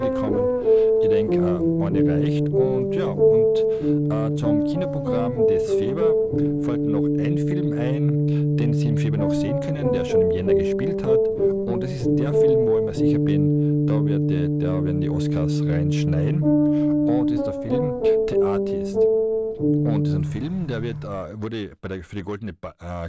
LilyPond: \new Staff \with { instrumentName = "tuba" } { \time 4/4 \tempo 4 = 95 c'8 b8 a4 f8 e8 d4 | g4 a4 d4 d'8 cis'8 | b8 a8 g8 a8 d2~ | d2~ d8 d'8 cis'8 b8 |
a8 g4 a8 g8 fis8 d8 a8~ | a8 d2.~ d8~ | d2 d'4. cis'8 | b8 a8 g4 a4 d4 | }